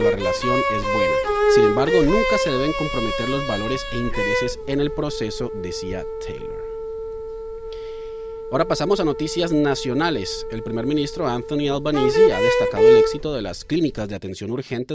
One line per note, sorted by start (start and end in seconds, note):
0.00 0.19 A#4
0.19 0.40 C5
0.41 0.82 C#5
0.83 1.23 C5
1.23 1.85 G#4
1.86 2.07 A#4
2.08 2.47 C5
2.47 4.11 C#5
4.14 4.52 B4
4.52 11.92 A4
11.93 12.14 G#4
12.14 12.32 A4
12.32 12.73 B4
12.76 13.17 A4